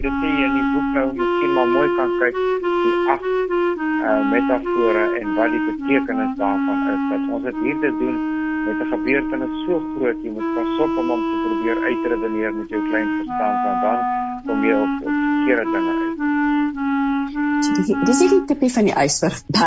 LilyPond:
\new Staff \with { instrumentName = "clarinet" } { \time 4/4 \tempo 4 = 104 cis'2 f'2 | fis'8 f'4 fis'8 f'8 dis'8 cis'4 | f'4 dis'4 cis'8 c'8 cis'4~ | cis'4 dis'2.~ |
dis'2 e'2~ | e'2 dis'4 b4~ | b4 cis'4 d'4 e'4 | d'4 cis'4 d'4 cis'4 | }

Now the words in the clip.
Dit sê jy in die boek nou, miskien maar mooi kan kyk die agt uh metafore en wat die betekenis daarvan is dat ons dit hier te doen met 'n gebeurtenis so groot, jy moet pas op om hom te probeer uitredeneer met jou klein verstand want dan kom jy op op verkeerde dinge uit. So die dis is die tipie van die ysberg